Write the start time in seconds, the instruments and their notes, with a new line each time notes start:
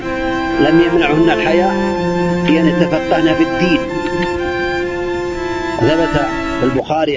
0.00 cello C4, viola E4, violin C5 G5
0.53 cello A#3
0.97 cello A3, viola F4, violin A5
1.46 cello G3
1.96 cello F3
2.89 cello C4, viola E4, violin G5
3.87 cello F4, viola F4, violin A5
4.38 violin G5
4.84 violin A5
5.33 cello E4
5.80 cello D4, viola E4, violin E5
6.30 cello C#4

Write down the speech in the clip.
لم يمنعهن الحياء في أن يتفقهن في الدين. وثبت في البخاري